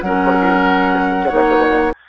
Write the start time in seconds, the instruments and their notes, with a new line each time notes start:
0.00 bassoon F#3, clarinet C#4, oboe A#4, flute F#5
1.28 bassoon A#3, clarinet D#4, oboe C#5